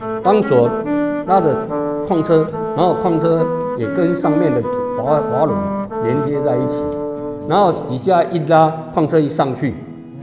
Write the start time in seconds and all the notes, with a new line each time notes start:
0.00 A3
0.22 B3
0.41 C#4
0.63 A3
0.84 D4
1.25 A3
1.68 D3
2.08 G#3
2.51 A3
3.36 B3
3.81 C#4
4.21 D4
4.61 B3
5.04 A3
5.45 G3
5.89 A3
6.30 D3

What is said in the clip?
当所拉着矿车，然后矿车也跟上面的滑滑轮连接在一起，然后底下一拉，矿车一上去。